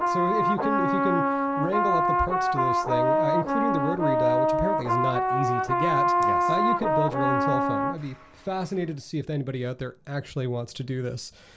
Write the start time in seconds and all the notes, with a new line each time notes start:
0.00 F4
0.61 C#4
1.72 F4
2.30 F#4
2.56 F4
2.88 D#4
3.45 C#4
3.98 D#4
4.88 F4
5.14 F#4
5.68 F4
6.83 D#4
7.12 C#4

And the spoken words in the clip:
So if you can if you can wrangle up the parts to this thing, uh, including the rotary dial, which apparently is not easy to get, Yes. uh, you could build your own cell phone. I'd be fascinated to see if anybody out there actually wants to do this.